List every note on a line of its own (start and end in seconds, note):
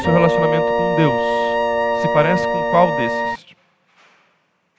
0.00 3.35 A#3
0.00 3.35 F4
0.00 3.35 D5
0.00 3.35 A#5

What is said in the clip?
seu relacionamento com Deus se parece com qual desses?